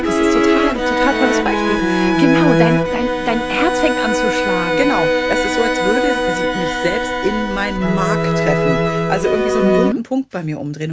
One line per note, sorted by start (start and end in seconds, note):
0.00 0.75 C#4
0.00 0.71 E4
0.00 0.72 G#4
0.00 0.75 E5
0.73 1.09 B3
0.73 1.45 D#4
0.73 9.91 B4
0.73 1.45 F#5
1.09 1.44 A3
1.44 1.79 G#3
1.44 2.86 E4
1.44 2.85 G#5
1.80 2.15 F#3
2.15 2.85 E3
2.85 7.80 B3
2.85 7.81 D#4
2.85 7.79 F#5
7.81 9.22 E3
7.81 9.20 G#4
7.81 9.22 E5
9.20 9.92 B3
9.20 9.91 F#4
9.20 9.92 D#5